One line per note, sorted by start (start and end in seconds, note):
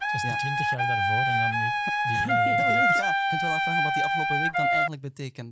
0.00 0.75 G#5
0.78 1.52 G5
1.52 2.27 G#5
2.28 3.02 F5
3.02 4.52 G5
4.53 4.88 F5